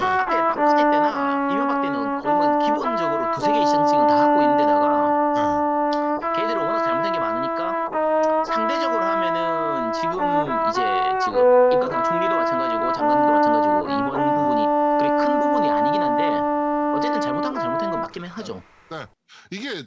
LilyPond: \new Staff \with { instrumentName = "trombone" } { \time 4/4 \tempo 4 = 106 fis'8 e'8 d'4 cis'2 | d'4 e'4 d'2~ | d'2. e'4~ | e'2 dis'4 e'4~ |
e'2 d'8 e'8 fis'4 | b4 e'2 d'4~ | d'8 cis'8 d'2.~ | d'2. e'4 | }